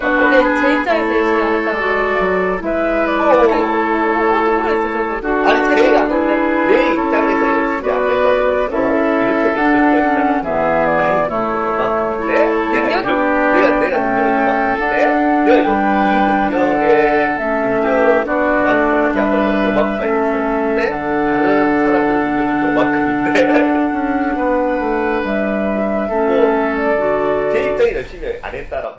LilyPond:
<<
  \new Staff \with { instrumentName = "flute" } { \time 4/4 \tempo 4 = 69 b'4 cis''4 d''4 e''8 d''8 | cis''2 a'4 b'4 | cis''4 d''4 e''4 fis''4 | e''8 d''8 cis''2 d''4 |
g''4 fis''4 g''4 fis''4 | e''4 d''4 e''2 | fis''1~ | fis''4 e''4.~ e''16 d''4~ d''16 | }
  \new Staff \with { instrumentName = "oboe" } { \time 4/4 fis'8 gis'8 a'2 b'4 | a'2 fis'4 gis'4 | a'4 b'4 a'2 | gis'4 e'4 a'4 g'4 |
a'2 b'4 a'4~ | a'8 g'8 fis'4 b'4 a'4~ | a'1 | b'2 a'2 | }
  \new Staff \with { instrumentName = "clarinet" } { \time 4/4 d'4 e'4 fis'4 e'4~ | e'2 fis'4 e'4~ | e'4 fis'4 e'4 d'8 cis'8 | b4 a4 e'4 d'4 |
a4 d'2. | cis'4 d'2 cis'4 | d'1~ | d'2 cis'4 fis'4 | }
  \new Staff \with { instrumentName = "bassoon" } { \time 4/4 b4 a4 gis8 fis8 gis4 | a2 d'2 | cis'4 b4 cis'4 d'4 | e4 a2 b4 |
cis'4 d'4 g4 d4 | a4 b8 a8 g4 a4 | d2. d'8 cis'8 | b8 a8 g4 a4 d4 | }
>>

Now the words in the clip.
아, 어떤. 근데 제 입장에서 열심히 안 했다는 거니까. 뭐, 그, 그, 뭐, 뭔지 모르겠어요, 저도. 아니, 잘 제- 기억이 안 나는데. 내 입장에서 열심히 안 했다는 것은 이를테면 이런 것이잖아요. 나의 능력은 요만큼인데 내가 능력? 이렇- 내가 내가 능력은 요만큼인데 내가 요- 이 능력의 능력만큼 하지 않고 요, 요만큼만 했어요. 근데 다른 사람들은 능력은 요만큼인데 뭐제 입장에 열심히 안 했다라고